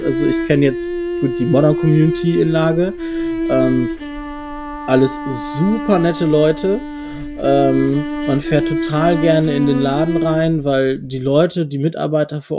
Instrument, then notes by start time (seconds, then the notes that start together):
viola
0.00 E4
0.52 F4
2.98 E4
3.99 D4
7.44 E4
7.93 D4
8.43 E4
8.94 D4
9.44 B3
9.94 E4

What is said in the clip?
Also ich kenne jetzt gut die Modern Community in Lage. Ähm, alles super nette Leute. Ähm, man fährt total gerne in den Laden rein, weil die Leute, die Mitarbeiter vor